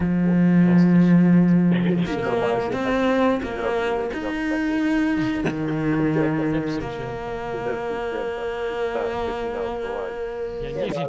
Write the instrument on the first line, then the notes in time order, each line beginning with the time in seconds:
cello
0.00 F3
2.06 A#3
2.72 C4
3.42 A#3
4.13 D#4
5.44 D#3
6.80 A#3